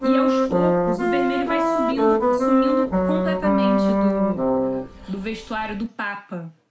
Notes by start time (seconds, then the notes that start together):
0.00 C4
0.50 F3
0.97 F4
1.46 E4
1.96 A3
2.19 B3
2.38 C4
2.91 F#3
3.42 G3
4.35 C3